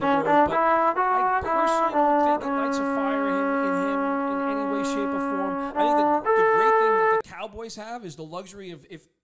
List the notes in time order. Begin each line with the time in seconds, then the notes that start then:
0.00 C#4
0.26 D4
0.51 E4
0.95 F#4
1.44 E4
1.92 D4
2.41 C#4
5.74 D4
6.25 A4